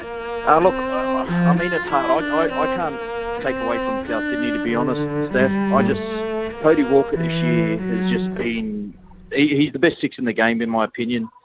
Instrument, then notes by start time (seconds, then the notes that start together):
cello
0.00 A#3
0.63 C4
1.28 F3
1.57 F4
1.88 E4
2.19 D4
2.49 C4
2.80 A#3
3.43 C4
4.06 D4
4.67 D3
5.29 G3
5.91 A3
6.51 A#3
7.15 E3
7.77 F#3